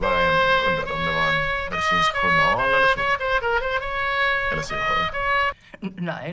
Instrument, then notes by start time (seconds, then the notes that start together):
oboe
0.02 C5
0.85 C#5
1.71 D#5
2.13 C#5
2.57 C5
2.96 C#5
3.19 C5
3.41 A#4
3.61 C5
3.80 C#5
4.69 D#5
5.12 C#5